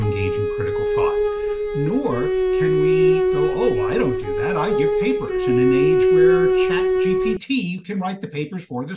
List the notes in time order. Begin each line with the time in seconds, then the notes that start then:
0.01 G#4
2.11 F#4
4.23 G#4
5.28 F#4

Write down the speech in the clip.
engage in critical thought nor can we go, oh, I don't do that. I give papers in an age where chat GPT can write the papers for the